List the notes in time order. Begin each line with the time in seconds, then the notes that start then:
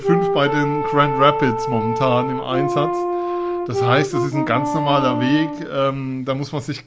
0.00 G4
0.43 A4
2.47 F4
3.69 G4
4.08 F4
4.29 D#4
4.50 D4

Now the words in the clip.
fünf bei den Grand Rapids momentan im Einsatz. Das heißt, es ist ein ganz normaler Weg. Ähm, da muss man sich